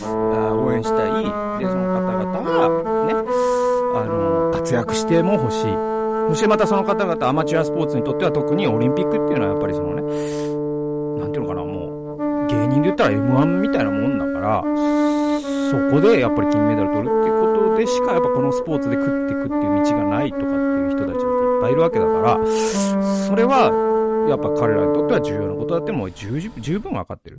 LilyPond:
\new Staff \with { instrumentName = "bassoon" } { \time 4/4 \tempo 4 = 74 a,4 a8 gis8 fis4 e8 a8 | b4 e4 a2~ | a4 d2.~ | d2. d'4 |
cis'2 d'4 cis'4 | d'4 a4 b4 cis'4 | d'4 cis'4 b4 a4 | g4 a4 d2 | }